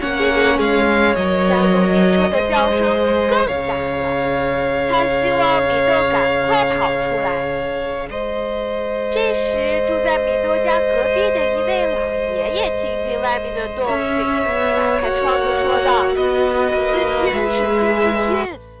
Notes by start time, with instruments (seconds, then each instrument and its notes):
0.00 cello A#3, viola C#4, violin C#5 F#5
0.58 cello G#3, violin F5
1.15 cello F#3, viola A#4, violin D#5
2.31 cello G#3, viola G#4, violin C5
3.47 cello C#3, violin C#5 F5
8.09 cello G#3, violin C5 D#5
13.83 cello C#4, violin C#5 E5
14.45 cello B3
15.00 cello A#3, viola F#4, violin F#5
16.15 cello B3, violin B4 D#5
16.73 cello A#3
17.32 cello G#3, viola G#4, violin E5